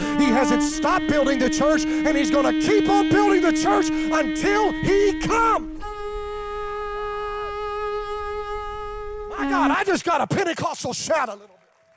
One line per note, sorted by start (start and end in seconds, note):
0.00 0.71 D4
0.71 5.77 D#4
5.81 9.38 G#4
9.38 9.74 C#4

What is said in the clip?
He hasn't stopped building the church and he's gonna keep on building the church until he comes comes. My God. I just got a Pentecostal shout a little bit.